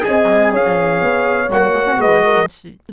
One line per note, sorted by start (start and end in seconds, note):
0.00 1.46 G#4
0.00 0.51 D#5
0.00 0.52 G#5
0.07 0.52 C4
0.51 1.01 C#4
0.51 1.98 C#5
0.51 1.52 F5
1.01 1.49 B3
1.50 1.97 A#3
1.50 2.46 F#4
1.50 2.01 F#5
1.97 2.46 G#3
1.97 2.24 B4
1.97 2.46 D#5
2.24 2.46 A#4